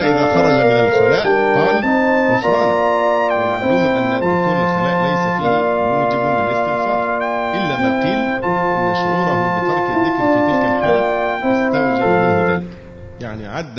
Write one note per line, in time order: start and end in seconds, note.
0.00 0.30 D4
0.00 0.61 A4
0.00 0.91 D5
0.00 1.20 F5
0.32 0.61 C4
0.61 0.90 A#3
0.61 1.21 A#4
0.90 1.20 A3
0.90 1.21 C5
1.21 1.82 G3
1.21 1.82 D4
1.21 1.81 A#4
1.21 1.82 G5
1.82 2.41 C4
1.82 2.43 D#4
1.82 2.42 C5
1.82 2.41 A5
2.41 3.61 A#3
2.41 3.61 F4
2.41 3.60 D5
2.41 3.29 A#5
3.29 4.20 G5
3.60 4.20 C4
3.60 4.21 E4
3.60 5.40 C5
4.20 5.40 F3
4.20 7.82 F4
4.20 5.41 A5
5.40 7.78 A#3
5.40 7.81 D5
5.40 7.20 F5
7.20 8.40 G5
7.78 8.38 C4
7.78 8.41 E4
7.78 10.19 C5
8.41 9.60 F3
8.41 11.41 F4
8.41 10.80 A5
9.60 9.90 F4
9.93 10.19 E4
10.19 10.49 D4
10.19 11.39 D5
10.51 10.80 C4
10.80 11.42 A#3
10.80 11.70 G5
11.41 12.02 C4
11.41 12.00 E4
11.41 12.62 C5
11.72 12.62 F5
12.00 12.64 F3
12.00 12.60 A4